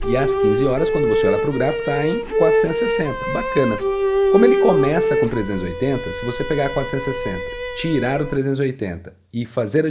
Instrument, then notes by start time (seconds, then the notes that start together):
viola
0.02 G4
0.77 A4
1.51 A#4
2.30 A4
2.67 A#4
3.04 C5
3.78 G4
4.91 A4
5.32 B4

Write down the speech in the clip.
E às 15 horas, quando você olha para o gráfico, está em 460. Bacana. Como ele começa com 380, se você pegar 460, tirar o 380 e fazer a